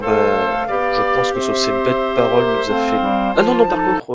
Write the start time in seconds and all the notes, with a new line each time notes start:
0.00 A3 A4 C5 F5
0.67 B3 G4 D5
1.32 C4 C5 E5
2.32 A#3
2.66 A3 C4 F5
3.02 G3
3.32 F3 F4 A5
3.67 D#4 A4